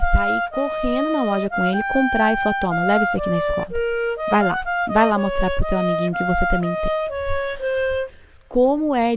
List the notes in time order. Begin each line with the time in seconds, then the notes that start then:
0.00 F5
0.50 D#5
1.49 F5
1.72 G5
2.69 F5
3.17 D5
3.70 A#4
4.16 D#5
4.39 F5
4.51 F#5
4.64 F5
4.88 D#5
5.14 C#5
5.61 D#5
6.12 F5
6.61 D#5
7.09 C#5
7.59 C5